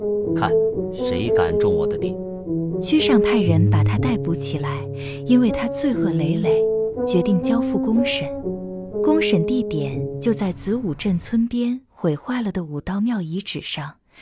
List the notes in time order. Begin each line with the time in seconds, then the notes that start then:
0.00 G#3
0.26 E3
0.47 A3
0.75 F#3
0.98 B3
1.26 A3
1.47 G#3
2.01 F#3
2.46 E3
2.72 F#3
2.98 G#3
3.45 G#2
3.98 C#3
5.47 C#4
5.93 E3
6.43 A3
6.96 B3
7.41 C4
7.95 C#4
8.43 F#3
8.92 G#3
9.93 C#3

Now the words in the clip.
：“看谁敢种我的地！”区上派人把他逮捕起来，因为他罪恶累累，决定交付公审。公审地点就在子午镇村边毁坏了的五道庙遗址上，